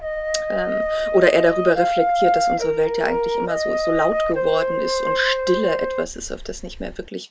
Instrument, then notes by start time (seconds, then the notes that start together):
flute
0.00 D#5
1.74 F5
2.60 A#4
3.47 D#5
4.34 C5